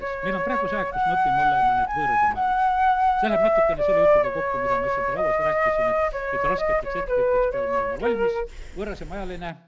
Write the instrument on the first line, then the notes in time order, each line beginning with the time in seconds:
flute
0.00 C#5
0.91 F#5
1.86 G#5
2.34 F#5
3.28 E5
3.78 D5
4.23 C#5
5.16 D#5
6.12 C#5
6.58 D#5
6.84 C#5
7.08 B4
7.51 C#5
8.01 A#4